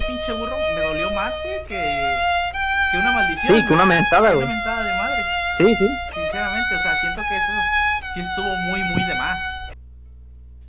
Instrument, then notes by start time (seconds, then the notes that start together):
violin
0.00 D#5
1.71 F5
2.53 G5
3.36 G#5
4.20 F5
6.13 D#5
6.32 F#5
7.17 G#5
8.01 F#5